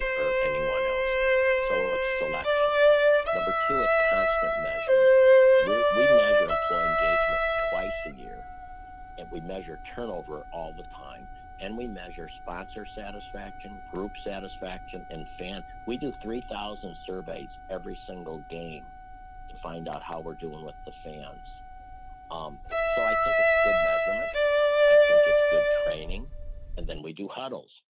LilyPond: \new Staff \with { instrumentName = "violin" } { \time 4/4 \tempo 4 = 74 c''2. d''4 | e''2 c''4 d''4 | e''2 fis''2~ | fis''1~ |
fis''1~ | fis''1~ | fis''1 | e''2 d''2 | }